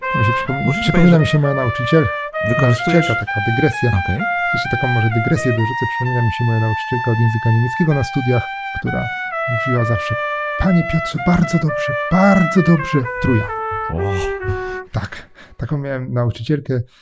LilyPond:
\new Staff \with { instrumentName = "trumpet" } { \time 4/4 \tempo 4 = 129 c''4 f''4. dis''8 d''4~ | d''4 dis''4 f''4 g''4 | gis''8 g''8 f''4 g''4 f''8 dis''8 | ais''4 a''2.~ |
a''4 g''2 fis''4 | e''4 d''2 e''4 | f''8 e''8 d''4 e''4 d''8 c''8 | b'4 a'4 g'4 fis'4 | }